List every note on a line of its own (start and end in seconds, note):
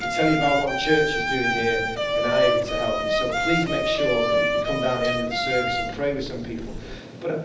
0.00 0.66 F5
0.66 1.96 G5
1.96 2.62 D5
2.67 3.32 D#5
3.32 3.65 F5
3.66 3.97 D#5
3.97 4.64 D5
4.64 5.30 D#5
5.30 5.97 F5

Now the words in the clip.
tell you about what the church is doing here in Ivy to help you. So please make sure you come down at the end of the service and pray with some people. But